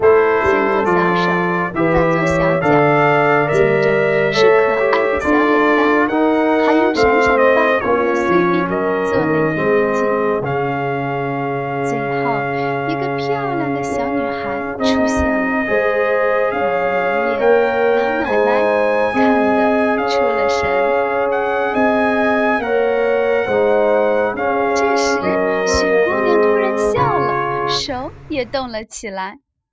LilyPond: <<
  \new Staff \with { instrumentName = "trumpet" } { \time 4/4 \tempo 4 = 69 c''4 d''4 e''4 f''4 | e''2 d''4 fis''4 | f''8 dis''8 cis''4 dis''2 | f''1~ |
f''4 dis''2 f''4 | g''4 gis''2 f''4~ | f''8 fis''8 gis''4 fis''2 | f''4 dis''2 cis''4 | }
  \new Staff \with { instrumentName = "horn" } { \time 4/4 a'2 b'8 cis''8 d''4~ | d''4 cis''4 a'4 ais'4 | c''4 f'4 ais'4 gis'4~ | gis'1~ |
gis'2 c''4 cis''4~ | cis''4 c''4 dis''4 cis''4~ | cis''4 dis''4 cis''4 c''4 | gis'4 ais'4 gis'2 | }
  \new Staff \with { instrumentName = "trombone" } { \time 4/4 e'4 f'4 g'4 a'4 | ais'4 a'8 g'8 f'4 dis'4 | c'4 cis'2 c'4 | cis'1~ |
cis'4 dis'4 gis'2 | ais'4 dis'4 gis'2~ | gis'2 ais'4 dis'4 | cis'4. c'16 ais16 c'4 f'4 | }
  \new Staff \with { instrumentName = "tuba" } { \time 4/4 a8 g8 f4 e4 d4 | g4 a4 d'4 dis'4 | a4 ais8 f8 fis8 dis8 gis4 | cis1 |
cis'4 c'4 gis4 cis'4 | ais4 gis4 c'4 cis'4~ | cis'4 c'4 ais4 gis4 | cis'4 fis4 gis4 cis4 | }
>>